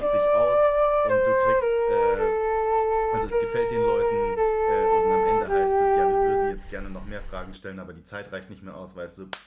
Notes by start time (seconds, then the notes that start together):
0.00 D5
1.09 C5
1.61 A#4
2.18 A4
3.30 A#4
4.36 A4
5.47 G4